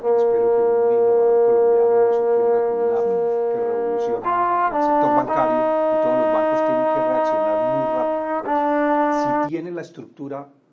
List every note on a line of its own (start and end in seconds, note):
0.00 4.21 A#3
4.24 4.72 F4
4.72 5.24 D4
5.28 8.44 D#4
8.45 9.49 D4